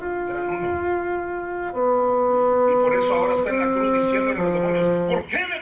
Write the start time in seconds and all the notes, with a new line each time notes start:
0.00 F4
1.73 B3
3.48 C4
4.36 F3